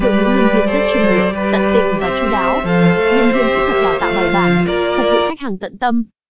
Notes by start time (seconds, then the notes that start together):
0.00 G3 G4 B4 D5
0.66 A4 C5
1.02 F#3
1.30 G3 G4 B4
1.99 C4 C5 E5
2.63 F3 A4 F5
2.96 A3
3.31 C4 G4 E5
3.69 A#3
3.98 A3 F4 F5
4.32 F3
4.66 A#3 A#4 D5